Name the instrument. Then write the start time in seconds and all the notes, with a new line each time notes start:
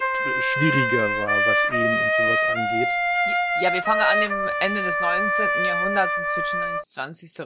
trumpet
0.00 C5
1.27 D5
1.71 D#5
2.55 F5
3.84 D#5
4.29 D5